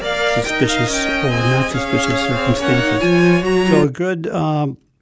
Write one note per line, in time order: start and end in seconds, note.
0.00 0.43 A#3
0.00 1.28 A#4
0.00 0.43 D5
0.00 0.43 F5
0.43 0.88 D#4
0.43 1.73 D#5
0.43 0.64 G5
0.68 0.89 F5
0.88 1.28 C#4
0.88 1.30 G5
1.28 1.71 C4
1.28 2.58 G#4
1.28 1.72 G#5
1.73 2.34 C#4
1.73 3.84 C#5
1.73 2.58 F5
2.34 2.55 C4
2.57 3.00 A#3
2.57 2.78 C#4
2.57 3.00 F#5
2.78 3.00 D#4
3.00 3.41 F3
3.00 3.42 F4
3.00 3.43 G#5
3.41 3.84 F#3
3.41 3.63 F#4
3.41 3.84 A#5
3.66 3.84 F4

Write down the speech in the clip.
suspicious or not suspicious circumstances. So a good um,